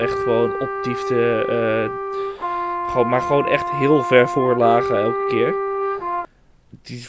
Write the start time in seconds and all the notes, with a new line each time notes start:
0.00 G4
2.41 F4
4.60 G4
5.99 F4